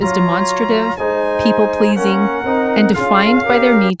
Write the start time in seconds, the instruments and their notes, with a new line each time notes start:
0.00 tuba F#3, trombone F4, horn C#5, trumpet A#5
0.97 tuba G#3, trombone D#4, horn C5, trumpet G#5
1.95 tuba A#3, trombone C#4, horn A#4, trumpet F#5
2.44 tuba C4, trombone D#4
2.93 tuba C#4, trombone F4, horn G#4, trumpet F5
3.43 trombone G4, horn A#4